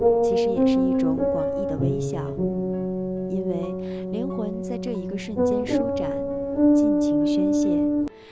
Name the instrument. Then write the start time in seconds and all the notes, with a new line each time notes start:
tuba
0.00 A#3
0.56 C4
1.17 C#4
1.78 C#3
2.37 F#3
5.36 B3
5.69 C#4
6.55 D4